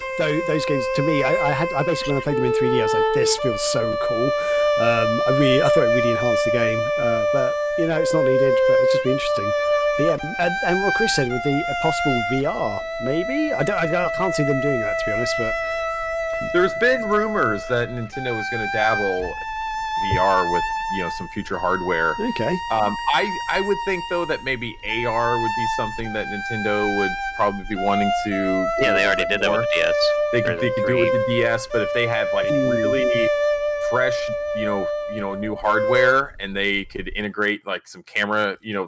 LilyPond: \new Staff \with { instrumentName = "violin" } { \time 4/4 \tempo 4 = 53 c''2 a'4 d''4~ | d''2. c''4 | d''4 g''4 f''4 e''4~ | e''1 |
g''4 a''2 ais''4~ | ais''2 a''4 g''4~ | g''8 f''8 e''4 d''4 c''4 | d''2.~ d''8 c''8 | }